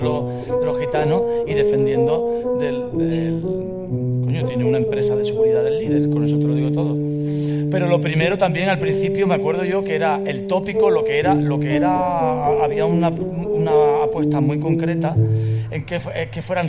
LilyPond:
\new Staff \with { instrumentName = "tuba" } { \time 4/4 \tempo 4 = 123 b,4 b4 ais4 gis4 | ais4 b4 e4 fis4 | b,4 b8 a8 gis4 a4 | d1~ |
d8. fis4~ fis16 g2~ | g2 a4 d4 | d'8 cis'8 b8 a8 gis8 e8 fis8 gis8 | a4 d4 e4 a,4 | }